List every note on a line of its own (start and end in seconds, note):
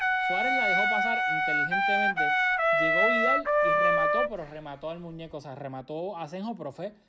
0.00 1.70 F#5
1.70 2.13 G5
2.16 2.58 F#5
2.58 3.43 E5
3.46 4.31 D5